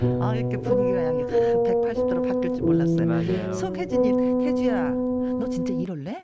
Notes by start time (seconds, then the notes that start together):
0.00 B2
0.65 B3
1.30 A#3
1.95 B3
2.62 E3
3.25 F#3
3.90 B3